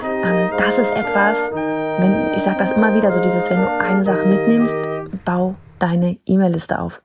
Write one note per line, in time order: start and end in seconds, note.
0.00 0.26 C4
0.00 1.01 D#4
0.00 0.50 G4
0.00 0.51 D#5
0.28 0.50 A#3
0.50 1.01 G#3
0.50 1.01 C5
0.50 1.52 F5
1.03 1.51 A#3
1.03 1.51 D4
1.03 2.53 A#4
1.51 2.02 D#3
1.51 3.52 D#4
1.51 3.07 G5
2.03 2.28 D#4
2.28 2.53 D4
2.53 2.76 C4
2.53 3.54 C5
2.76 3.01 A#3
3.07 3.56 G#3
3.07 4.04 F5
3.53 4.06 A#3
3.53 4.02 D4
3.53 3.79 A#4
3.79 4.04 G#4
4.02 5.07 D#3
4.02 4.53 A#3
4.02 4.55 G4
4.02 5.05 D#5
4.55 5.09 G4
4.55 5.05 A#4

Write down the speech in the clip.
Ähm, das ist etwas, wenn, ich sage das immer wieder, so dieses, wenn du eine Sache mitnimmst, bau deine E-Mail-Liste auf.